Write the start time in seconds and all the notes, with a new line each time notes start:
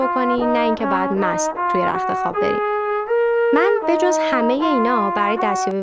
0.00 F4
0.40 D#4
0.78 C#4
1.17 D#4
1.55 F4
1.93 F#4
2.34 G#4
3.07 A#4
3.81 D#4
4.61 F4
5.36 F#4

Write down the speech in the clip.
بکنین نه اینکه باید مست توی رخت خواب برین. من به جز همه اینا برای دستیابی